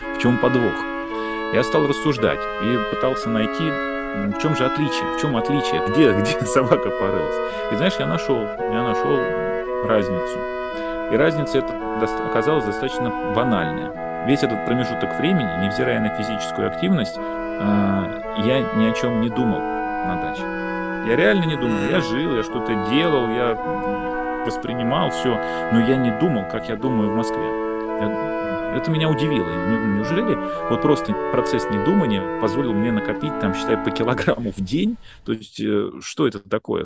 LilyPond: <<
  \new Staff \with { instrumentName = "flute" } { \time 4/4 \tempo 4 = 56 cis''2 dis''4 e''4 | gis''4 fis''8 e''8 dis''4 e''4 | fis''8 e''8 dis''4 e''4 fis''4~ | fis''4 e''2.~ |
e''2 fis''4 gis''4~ | gis''4 fis''2 e''4~ | e''4 cis''4 e''4 cis''4 | d''4 cis''8 b'4. a'4 | }
  \new Staff \with { instrumentName = "oboe" } { \time 4/4 gis'4 cis''4 c''4 cis''4 | e''8 dis''8 cis''4 b'2 | cis''4 b'2 cis''4 | b'8 fis'8 gis'2. |
b'4 cis''4 b'2~ | b'8 cis''16 dis''16 cis''4 b'8 fis'8 gis'4~ | gis'4 a'4 b'4 a'4~ | a'8 gis'8 a'4. gis'8 e'4 | }
  \new Staff \with { instrumentName = "clarinet" } { \time 4/4 e'2 gis'2 | e'4 fis'2 gis'4 | fis'2 e'2 | dis'4 b2. |
e'4 a'4 dis'4 e'4~ | e'2 dis'4 b4~ | b4 e'2. | d'8 e'8 fis'4 e'8. d'16 cis'4 | }
  \new Staff \with { instrumentName = "bassoon" } { \time 4/4 cis'4 a4 gis4 cis'4~ | cis'8 b8 ais4 b8 ais8 gis4 | ais4 b4 gis4 a4 | b4 e2. |
gis4 a8 b8 a8 gis8 fis4 | e4 a4 b4 e4~ | e4 a4. gis8 a8 cis'8 | fis8 e8 d4 e4 a,4 | }
>>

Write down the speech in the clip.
В чем подвох? Я стал рассуждать и пытался найти, ну, в чем же отличие, в чем отличие, где, где собака порылась. И знаешь, я нашел, я нашел разницу. И разница эта оказалась достаточно банальная. Весь этот промежуток времени, невзирая на физическую активность, а, я ни о чем не думал на даче. Я реально не думал. Я жил, я что-то делал, я воспринимал все, но я не думал, как я думаю в Москве. Это меня удивило. Неужели вот просто процесс недумания позволил мне накопить, там, считай, по килограмму в день? То есть э, что это такое?